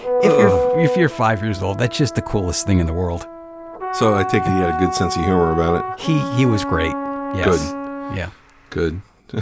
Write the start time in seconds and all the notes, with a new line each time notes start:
0.00 B3
1.08 E4
3.80 F#4
6.02 C#4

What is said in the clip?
if you're if you're five years old, that's just the coolest thing in the world. So I take it he had a good sense of humor about it. He he was great. Yes. Good. Yeah. Good.